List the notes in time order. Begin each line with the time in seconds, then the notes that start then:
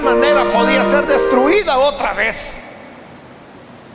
0.00 A#3 F4 A#4 D5
0.27 G#3
0.50 G3 D#4 D#5
0.81 F4
1.02 D#3 G4 C5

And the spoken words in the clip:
manera podía ser destruida otra vez